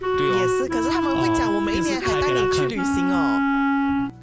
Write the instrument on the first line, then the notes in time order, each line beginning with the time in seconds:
clarinet
0.01 F#4
0.67 E4
2.01 F#4
2.75 C#4